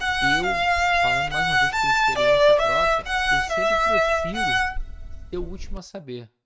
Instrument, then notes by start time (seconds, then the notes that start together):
violin
0.00 F#5
0.43 F5
1.30 F#5
1.72 A5
2.15 D5
2.58 E5
3.05 F#5
3.49 E5
4.33 F#5